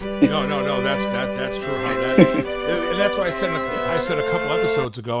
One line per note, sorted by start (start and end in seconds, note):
0.00 1.59 G3
0.00 4.01 G4
0.00 1.62 B4
0.00 1.61 D5
1.61 2.42 C4
1.61 2.44 C5
1.61 2.42 E5
2.42 3.23 B3
2.42 3.25 D5
2.42 3.24 D5
3.24 3.65 C4
3.24 4.85 C5
3.24 4.04 E5
3.65 4.06 B3
4.04 4.85 A3
4.04 4.85 A4
4.04 4.85 F5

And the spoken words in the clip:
no, no, no. That's that. That's true. How that, and that's why I said I said a couple episodes ago.